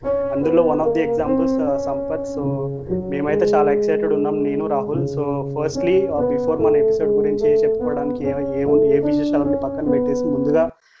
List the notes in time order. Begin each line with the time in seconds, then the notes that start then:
0.03 C#4
0.41 B3
0.83 A#3
1.25 C4
1.64 C#4
2.42 C#3
2.89 F#3
3.27 G#3
4.94 C#3
5.74 C#4
6.17 B3
6.59 A3
6.99 G#3
7.40 A3
7.80 B3
8.23 C#4
8.65 A3
9.02 D4
9.43 C#4
9.86 B3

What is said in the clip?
అందులో one of the examples Sampath. So మేమైతే చాలా ఎక్సైటెడ్ ఉన్నాం నేను రాహుల్. సో ఫస్ట్లీ బిఫోర్ మన ఎపిసోడ్ గురించి చెప్పుకోవడానికి ఏ ఏ విశేషాలన్నీ పక్కన పెట్టేసి ముందుగా